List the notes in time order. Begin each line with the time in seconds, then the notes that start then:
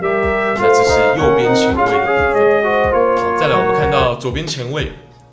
0.00 G3 G4 A#4 E5
0.57 A3 F4 C5 F5
0.88 D#4
1.17 A#3 C#4 A#4 F#5
1.44 C4 D#4
1.75 C#4 F4 G#4 F5
1.92 F#4
2.05 G#4 C#5
2.34 G#3 D#5
2.63 F#4 C5
2.91 A#3 F4 C#5
3.21 A#4
3.51 F#3 F#4